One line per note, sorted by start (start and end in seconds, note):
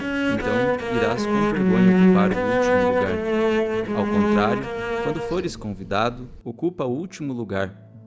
0.00 0.38 C#4
0.41 0.79 B3
0.79 1.16 A#3
1.16 1.55 G#3
1.55 2.31 F#3
2.33 3.06 B3
3.06 3.83 A3
3.87 4.62 G#3
4.62 5.39 A#3